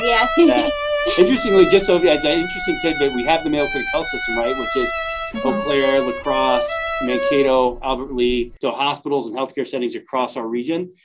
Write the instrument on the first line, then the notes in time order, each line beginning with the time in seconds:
violin
0.00 E5
0.43 D5
1.35 E5
1.79 F#5
3.56 G5
4.01 F#5
4.43 E5
5.34 C#5
6.24 D5
6.68 E5
7.08 C#5